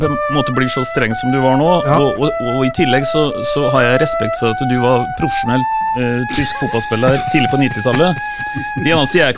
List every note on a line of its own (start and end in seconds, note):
0.01 0.53 D5
0.53 1.08 E5
1.08 1.63 F#5
1.64 2.18 D5
2.20 2.74 E5
2.74 3.00 F#5
3.00 3.27 E5
3.28 3.82 D5
3.82 4.36 E5
4.36 5.17 F#5
5.18 5.44 G5
5.44 5.99 A5
6.00 7.09 G#5
7.10 7.63 F#5
7.63 9.27 G#5